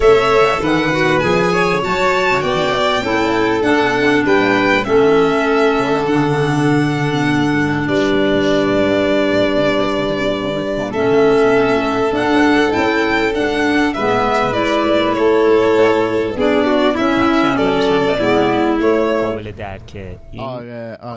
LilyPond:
<<
  \new Staff \with { instrumentName = "violin" } { \time 4/4 \tempo 4 = 99 e''4 fis''4 gis''4 a''4 | g''2 fis''4 g''4 | e''2 fis''2~ | fis''4 d''2.~ |
d''2 e''2 | fis''4 g''4 fis''4 e''4 | d''4 cis''2 d''4 | e''4 d''2 cis''4 | }
  \new Staff \with { instrumentName = "violin" } { \time 4/4 cis''4 b'4. cis''4. | d''4 a'2 b'4 | a'1~ | a'4 b'2.~ |
b'2 a'2~ | a'2. b'4~ | b'4 a'2 gis'8 fis'8 | e'4 a'4 e'2 | }
  \new Staff \with { instrumentName = "clarinet" } { \time 4/4 a'4. fis'8 gis'4 fis'4~ | fis'4 e'4 d'2 | cis'2 d'2~ | d'1~ |
d'2 cis'2 | d'4 e'4 d'4 b4 | e'2. d'4 | cis'2 b4 a4 | }
  \new Staff \with { instrumentName = "tuba" } { \time 4/4 a4 dis4 f4 fis4 | b4 cis'4 d'4 g4 | a2 d2~ | d4 g2.~ |
g2 a2 | d'4 cis'4 d'4 gis4~ | gis4 a2 b4 | cis'4 fis4 gis4 a4 | }
>>